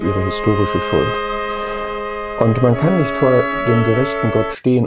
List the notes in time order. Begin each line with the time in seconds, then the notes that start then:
0.00 G#3 G#4 C5 D#5
2.69 C#4 C#5 E5
3.64 A4